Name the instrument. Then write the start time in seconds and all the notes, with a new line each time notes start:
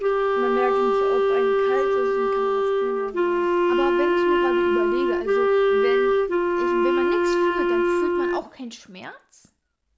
clarinet
0.00 G4
3.13 F4
5.24 G4
6.28 F4